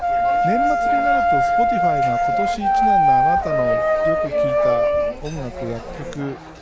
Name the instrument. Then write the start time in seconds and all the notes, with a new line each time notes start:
flute
0.00 F5
2.59 G5
3.42 D#5
4.30 D5